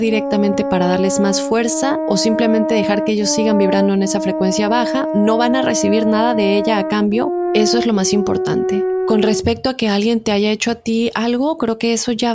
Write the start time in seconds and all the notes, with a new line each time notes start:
0.00 C#4
1.56 D#4
3.14 D4
3.92 D#4
7.10 F4
7.91 F#4